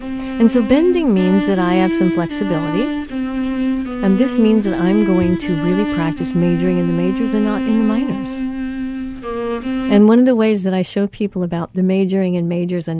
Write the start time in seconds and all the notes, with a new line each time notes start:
0.00 C4
1.16 D4
1.55 E4
2.29 D4
3.10 C4
3.85 B3
4.64 E4
5.41 D4
6.16 C4
9.23 A#3
9.62 C4